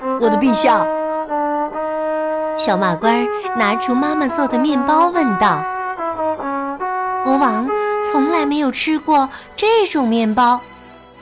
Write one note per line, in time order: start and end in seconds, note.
0.00 0.21 C4
0.23 0.44 D4
0.44 1.28 D#4
1.28 1.70 D4
1.74 3.01 D#4
3.01 3.43 G#4
3.43 4.28 F#4
4.28 4.49 E4
4.49 4.68 D#4
4.68 5.10 C#4
5.14 5.97 F#4
5.97 6.16 E4
6.16 6.37 D#4
6.41 6.79 C#4
6.79 7.65 F#4
7.67 8.52 G#4